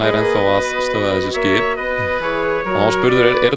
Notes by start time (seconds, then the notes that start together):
0.00 G#3 G#4 B4 D#5
0.19 A#3
0.43 B3 F#4
1.32 A#3 C#5 E5
1.76 B3 B4 D#5
2.19 E3 G#4 C#5
2.64 F#3 F#4 A#4
3.07 B3 B4 D5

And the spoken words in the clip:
nær ennþá að stöða þessi skip. Og hann spurður, er, er